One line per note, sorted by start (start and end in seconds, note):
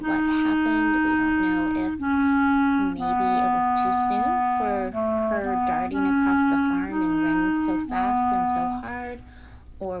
0.00 1.97 D#4
1.97 2.96 C#4
2.96 4.91 B3
4.91 5.41 A3
5.41 5.89 B3
5.89 6.88 C#4
6.88 7.86 D#4
7.86 8.84 B3